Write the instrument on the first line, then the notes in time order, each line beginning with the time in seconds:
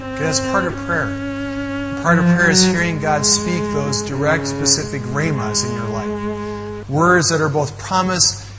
cello
0.00 C4
0.72 C#4
2.05 F3
2.40 F#3
2.77 G#3
4.10 C#3
4.80 G#3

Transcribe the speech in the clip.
That's part of prayer. Part of prayer is hearing God speak those direct, specific rhemas in your life. Words that are both promise